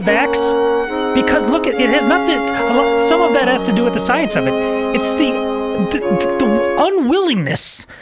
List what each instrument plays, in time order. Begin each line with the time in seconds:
0.00 bassoon A#3, saxophone C#4, horn A#4, violin F#5
0.85 bassoon C4, saxophone D#4, horn G#4
1.69 saxophone C#4, bassoon C#4, violin F5
2.57 bassoon A#3, horn A#4
3.41 bassoon F#3, violin D#5
4.25 bassoon G#3, saxophone C4, horn G#4
5.98 bassoon C#3, saxophone F4, violin C#5